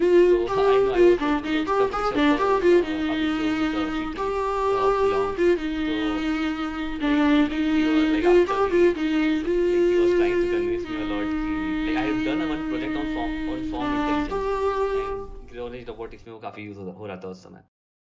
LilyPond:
\new Staff \with { instrumentName = "viola" } { \time 4/4 \tempo 4 = 126 f'4 g'4 f'8 d'8 dis'8 g'8 | gis'8 d'8 g'8 f'8 dis'2~ | dis'8. g'2~ g'8 f'8 dis'16~ | dis'2~ dis'8. d'4 dis'16~ |
dis'4~ dis'16 f'8 g'8 f'8 dis'4 f'16~ | f'2~ f'8. dis'4~ dis'16~ | dis'1~ | dis'4 d'4 g'2 | }